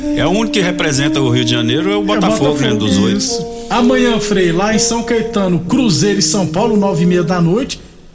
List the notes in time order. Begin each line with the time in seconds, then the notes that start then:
0.00 D4
0.94 D#4
2.37 D4
2.84 C4
3.27 A#3
3.76 G#3
4.71 A#3
5.67 D#3
6.56 G#3